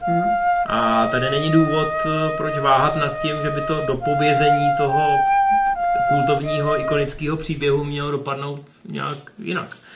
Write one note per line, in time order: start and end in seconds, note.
0.00 0.65 F5
0.65 3.96 D#5
4.00 4.86 F5
4.86 5.74 G5
5.74 6.41 F5
6.43 7.09 D#5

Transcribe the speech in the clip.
Hmm. A tady není důvod, eh, proč váhat nad tím, že by to dopovězení toho kultovního, ikonického příběhu mělo dopadnout nějak jinak.